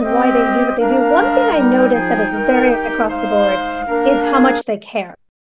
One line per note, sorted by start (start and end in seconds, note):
0.00 0.78 C4
0.00 0.76 C4
0.00 0.80 G4
0.00 0.77 D#5
0.76 1.17 A#3
0.76 1.53 D4
0.76 1.93 A#4
0.76 1.53 F5
1.20 1.56 G#3
1.53 1.94 G3
1.53 3.85 D#4
1.53 3.07 G5
1.93 2.32 F3
1.93 2.31 G#4
2.32 3.09 D#3
2.32 2.70 A#4
2.71 3.08 G4
3.08 3.86 G#3
3.08 3.85 C5
3.08 4.61 F5
3.85 4.61 A#3
3.85 4.61 D4
3.85 4.24 A#4
4.24 4.61 G#4